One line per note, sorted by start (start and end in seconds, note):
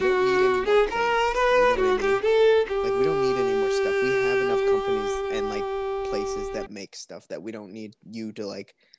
0.00 0.65 F#4
0.65 0.87 G#4
0.90 1.34 A#4
1.34 1.76 B4
1.76 1.99 F#4
2.01 2.21 G4
2.21 2.66 A4
2.68 6.66 G4